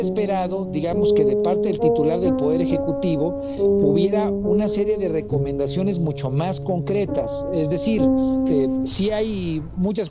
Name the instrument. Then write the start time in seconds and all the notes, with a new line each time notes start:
tuba
0.00 F#3
0.91 G#3
1.79 A#3
2.24 C4
2.69 C#4
3.57 G3
4.42 G#3
5.31 C#3
7.07 C#4
7.97 C4